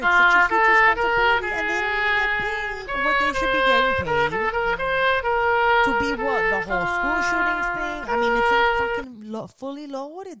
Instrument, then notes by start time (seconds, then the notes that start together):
oboe
0.01 F4
0.49 A4
0.96 A#4
1.41 G#4
2.87 C#5
3.33 C5
4.05 A#4
4.31 A4
4.52 A#4
4.78 C5
5.23 A#4
6.17 A4
6.69 F4
8.07 A#4